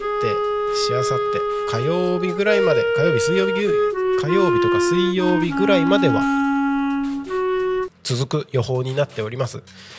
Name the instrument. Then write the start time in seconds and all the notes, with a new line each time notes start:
clarinet
0.00 G#4
2.44 A#4
3.63 G#4
3.92 F#4
4.25 F4
5.15 D#4
5.46 C#4
7.26 F#4